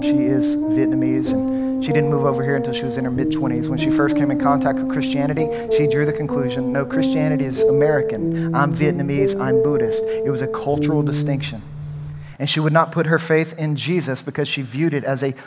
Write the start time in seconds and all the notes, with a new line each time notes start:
0.00 D4
0.61 D#4
1.26 C4
1.87 A#3
3.15 D#3
3.77 D#4
4.09 D4
4.38 C4
5.37 A#3
5.66 A3
6.28 B3
6.91 C4
7.56 A3
8.17 E3
8.80 F3
9.16 G3
9.46 A3
10.73 D3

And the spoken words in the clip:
She is Vietnamese, and she didn't move over here until she was in her mid 20s. When she first came in contact with Christianity, she drew the conclusion no, Christianity is American. I'm Vietnamese, I'm Buddhist. It was a cultural distinction. And she would not put her faith in Jesus because she viewed it as a